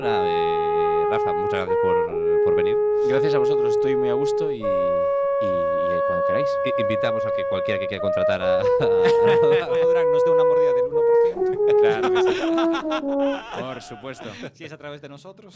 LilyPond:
\new Staff \with { instrumentName = "horn" } { \time 4/4 \tempo 4 = 143 gis'1 | ais'4 gis'2.~ | gis'2. cis''4~ | cis''1~ |
cis''2. dis''4 | cis''8 b'8 ais'2 b'4~ | b'2 ais'4 fis'8 gis'8~ | gis'8 fis'4 e'4 dis'8 cis'4 | }